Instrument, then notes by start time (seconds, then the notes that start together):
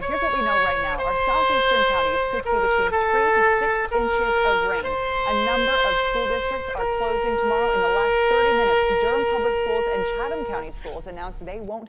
oboe
0.00 C#5
0.97 C5
2.45 A#4
2.91 A4
3.91 A#4
4.83 C5
6.77 A#4